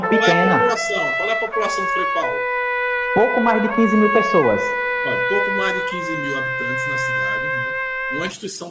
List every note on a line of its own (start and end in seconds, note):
0.02 0.75 A4
0.75 1.49 E5
1.52 2.22 C#5
2.22 3.70 B4
3.70 4.42 C#5
4.42 5.90 B4
5.90 8.30 C5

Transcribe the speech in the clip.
qual pequena. É a população? Qual é a população de Frei Paulo? Pouco mais de 15 mil pessoas. Olha, pouco mais de 15 mil habitantes na cidade, né? Uma instituição